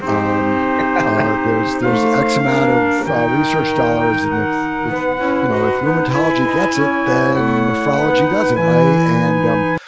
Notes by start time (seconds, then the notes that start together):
0.00 C4 D#4 G4 C5
1.81 A3 C5 F5
2.45 A#3 D4 A#4
3.05 D#3 D#4 G5
4.29 F#5
4.89 B3 B4
5.18 C#4 E4
5.48 D#4 F#4
5.81 B3 D#4
6.11 E4 G#5
6.45 D#4
6.73 C#4 C#5
7.04 B3
7.35 A3 F#5
7.97 B3 D#4 B4
8.55 E3 E4 G#5
9.18 D#4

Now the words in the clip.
Um, uh, there's there's X amount of uh, research dollars, and if if you know if rheumatology gets it, then nephrology doesn't, right? And um,